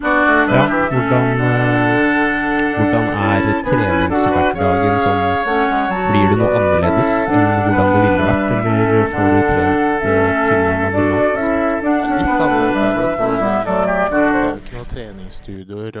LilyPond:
<<
  \new Staff \with { instrumentName = "flute" } { \time 4/4 \tempo 4 = 132 d''4 e''2 fis''4~ | fis''2. a''4 | gis''4 fis''4 f''2 | fis''4 a''4 d''4 e''4 |
fis''2 e''2 | fis''2 e''2 | d''4 e''4 fis''2 | e''2 d''4. c''8 | }
  \new Staff \with { instrumentName = "oboe" } { \time 4/4 fis'4 b'8 g'8 a'2~ | a'1 | b'4 a'8 b'8 cis''2~ | cis''2 b'4 a'4~ |
a'4 b'2 a'4~ | a'1~ | a'2. b'4~ | b'4 e'4 a'8 g'8 fis'4 | }
  \new Staff \with { instrumentName = "clarinet" } { \time 4/4 d'2 cis'4 d'4~ | d'2. e'4 | d'8 e'8 fis'4 gis'2 | cis'4 fis'2 e'4 |
d'2. cis'4 | d'2 cis'2 | fis'4 e'4 d'2~ | d'4 cis'8 b8 a4 d'4 | }
  \new Staff \with { instrumentName = "bassoon" } { \time 4/4 b8 a8 g8 e8 a4 d4~ | d2 d'4 cis'4 | b8 cis'8 d'4 cis'2 | a8 gis8 fis4 b4 cis'4 |
d'4 b4 g4 a4 | d2 a2 | d'4 cis'4 d'8 cis'8 b8 a8 | g8 e8 a8 g8 fis4 d4 | }
>>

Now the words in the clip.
Ja, hvordan, eh, hvordan er treningshverdagen sånn Blir det noe annerledes enn hvordan det ville vært, eller får du trent uh, tilnærma normalt? Ja, litt annerledes er det jo, for uh, det er jo ikke noe treningsstudioer